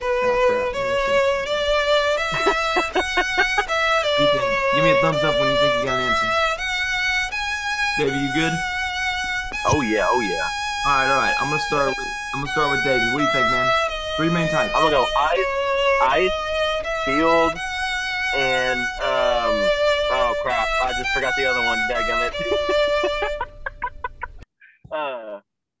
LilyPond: \new Staff \with { instrumentName = "violin" } { \time 4/4 \tempo 4 = 82 b'4 cis''4 d''4 e''4 | fis''4 e''8 d''8 cis''4 d''4 | e''4 fis''4 gis''4 fis''4~ | fis''4 gis''2.~ |
gis''4 fis''4 e''4 dis''4~ | dis''4 cis''4 dis''4 e''4 | fis''2 d''2 | e''8 fis''16 g''16 fis''4 e''8 d''4. | }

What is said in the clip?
Oh crap. Maybe I shouldn't. Ethan, give me a thumbs up when you think you got an answer. Davie, you good? oh yeah, oh yeah. All right, all right. I'm gonna start with I'm gonna start with Davie. What do you think, man? Three main types. I'm gonna go ice, ice, field, and um. Oh crap! I just forgot the other one. Dadgummit. uh,